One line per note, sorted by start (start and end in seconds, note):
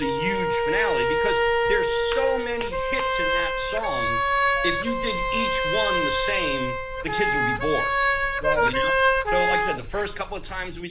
0.00 2.71 A#4
2.71 3.80 C5
3.82 4.85 C#5
4.85 7.03 C5
7.06 7.59 G#4
7.59 8.41 C#5
8.43 8.55 C5
8.55 8.69 A#4
8.72 9.25 C5
9.25 9.79 G#4